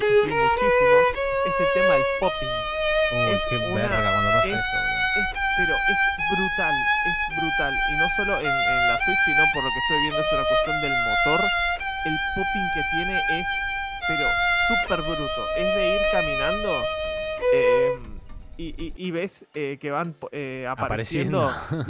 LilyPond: \new Staff \with { instrumentName = "violin" } { \time 4/4 \tempo 4 = 107 gis'8 ais'8 b'4 cis''2 | dis''2. e''4 | fis''4. g''4. gis''4~ | gis''4 g''2 f''4 |
g''4 ais''4 dis''4 f''4~ | f''4 g''2.~ | g''4 f''4. dis''4.~ | dis''2. b'4 | }